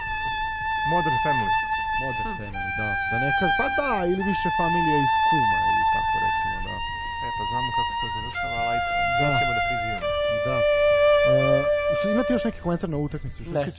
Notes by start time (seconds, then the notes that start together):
0.00 A5
2.53 G5
4.19 A5
6.66 A#5
8.34 F5
10.01 D5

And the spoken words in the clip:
Modern Family. Modern Family, da. Da ne kaže, pa da, ili više familija iz kuma, ili tako recimo, da. E, pa znamo kako se to završava, ali ajde, Da. nećemo da prizivamo. Da. Uh, što, imate još neki komentar na ovu utakmicu? Što Ne.